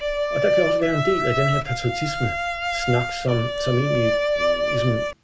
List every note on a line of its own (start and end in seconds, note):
0.00 0.82 D5
0.82 1.64 E5
1.64 3.28 F5
3.28 5.13 D5